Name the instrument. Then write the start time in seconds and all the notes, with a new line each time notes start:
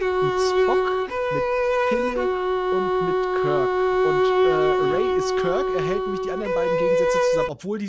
violin
0.00 F#4
1.10 B4
2.15 F#4
6.45 B4